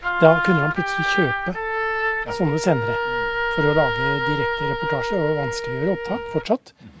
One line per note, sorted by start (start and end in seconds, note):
0.02 0.75 F4
0.75 1.51 G4
1.54 2.26 A4
2.26 6.44 A#4